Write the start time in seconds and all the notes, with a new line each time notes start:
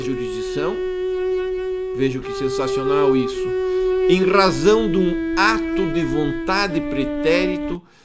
0.00 F#4
2.23 G4
3.32 F#4
4.45 E4
6.68 D4